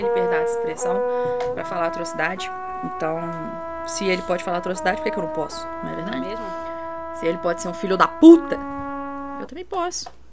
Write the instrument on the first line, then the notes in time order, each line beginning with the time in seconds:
trombone
0.00 A#3
0.79 B3
1.57 E4
2.36 F#4
3.14 E4
4.74 D#4
5.50 E4
8.30 C#4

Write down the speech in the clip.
liberdade de expressão para falar atrocidade. Então, se ele pode falar atrocidade, por que, que eu não posso? Não é Não é verdade? mesmo? Se ele pode ser um filho da puta, eu também posso.